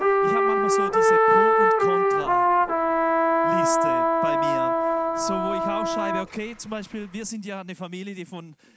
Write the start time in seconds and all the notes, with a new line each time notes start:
0.00 G4
0.92 A4
1.78 G4
2.26 F4
2.68 E4